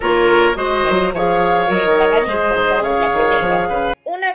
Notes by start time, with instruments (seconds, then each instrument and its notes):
0.00 bassoon A#3, clarinet F4, oboe A#4, flute C#5
0.54 bassoon G#3, clarinet F#4, oboe C5, flute D#5
0.90 bassoon F#3
1.14 bassoon F3, clarinet G#4, oboe C#5, flute F5
1.67 bassoon F#3, clarinet A#4, flute D#5
1.84 bassoon D#3
2.27 bassoon G#3, clarinet G#4, oboe C5
2.53 bassoon G#2
2.80 bassoon C#3, oboe C#5, flute F5
3.13 bassoon D#3
3.40 bassoon F3
3.68 bassoon C#3, oboe B4